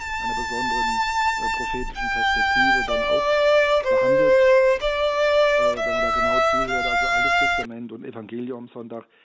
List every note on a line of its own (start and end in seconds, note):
0.00 1.90 A5
1.95 2.87 G5
2.87 3.83 D5
3.84 4.79 C5
4.80 5.75 D5
5.76 6.67 E5
6.67 7.62 F5